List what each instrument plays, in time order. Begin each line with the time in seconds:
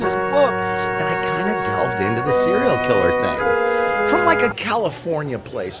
0.00 tuba F#3, trombone F#4, horn A#4, trumpet C#5
2.24 tuba B3, horn B4, trumpet D#5
3.38 tuba A#3, trombone G#4, trumpet F5
3.92 tuba G#3